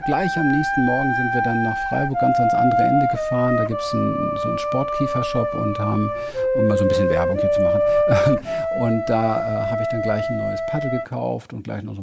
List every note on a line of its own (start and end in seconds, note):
0.00 2.11 G5
2.13 3.15 F5
3.15 3.67 D#5
3.69 6.33 D5
6.33 7.33 C5
7.33 8.39 D5
8.44 11.05 E5